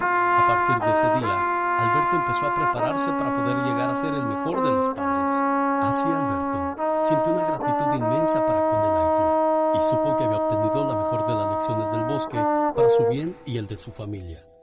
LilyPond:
\new Staff \with { instrumentName = "trombone" } { \time 4/4 \tempo 4 = 146 f'2 dis'4 f'4~ | f'2~ f'8. dis'16 cis'4~ | cis'2. c'4 | cis'1~ |
cis'8 dis'2 d'4 dis'8~ | dis'1~ | dis'1~ | dis'2 d'4 ais4 | }